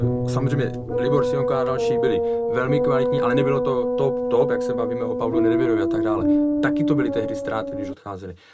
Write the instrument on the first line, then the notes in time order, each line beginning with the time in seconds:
tuba
0.00 B2
0.89 B3
1.75 A#3
2.66 B3
5.31 E4
6.20 D4
7.05 C#4